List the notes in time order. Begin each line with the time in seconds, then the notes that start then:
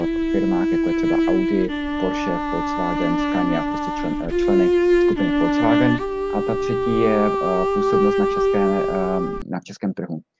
0.00 E4
1.68 D4
4.31 F4
5.16 D4
5.98 G4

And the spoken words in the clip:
firmách, jako je třeba Audi, Porsche, Volkswagen, Scania, prostě člen, členy skupiny Volkswagen. A ta třetí je uh, působnost na, české, uh, na českém trhu.